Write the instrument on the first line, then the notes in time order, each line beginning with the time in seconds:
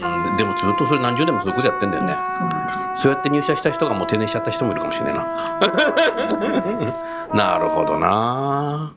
trombone
0.02 F4
1.46 F#4
3.67 E4
7.29 D#4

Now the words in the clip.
うん、ででもずっとそれ何十年もそういうことやってんだよね。そうなんですよ。そうやって入社した人がもう定年しちゃった人もいるかもしれないな。なるほどな。